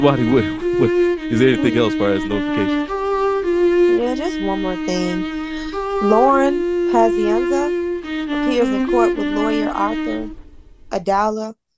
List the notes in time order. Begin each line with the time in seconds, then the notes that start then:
0.00 D#4
0.60 F4
1.17 D#4
2.30 D4
2.88 G4
3.43 F4
4.01 D#4
5.72 G4
6.31 F4
8.03 D#4
8.27 D4
8.58 C4
8.87 F4
9.15 D4
9.74 D#4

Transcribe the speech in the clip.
Watty, what, what is there anything mm. else as far as notification? Yeah, just one more thing. Lauren Pazienza appears in court with lawyer Arthur Aidala